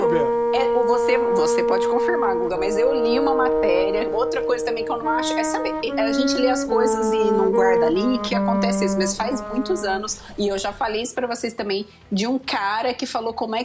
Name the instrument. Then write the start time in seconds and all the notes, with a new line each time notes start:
bassoon
0.00 A#3
2.53 D#3
5.01 D#4
5.86 C#4
6.67 A3
7.50 A#3
7.92 G#3
8.30 G3
9.19 G#3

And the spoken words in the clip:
Rúbia. É, você, você pode confirmar, Guga, mas eu li uma matéria. Outra coisa também que eu não acho. É, sabe, a gente lê as coisas e não guarda link, acontece isso, mas faz muitos anos. E eu já falei isso pra vocês também, de um cara que falou como é